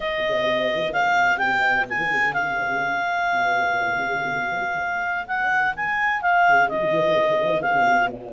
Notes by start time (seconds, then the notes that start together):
0.00 D#5
0.92 F5
1.38 G5
1.89 G#5
2.33 F5
5.27 F#5
5.75 G#5
6.21 F5
6.68 D#5
7.61 F5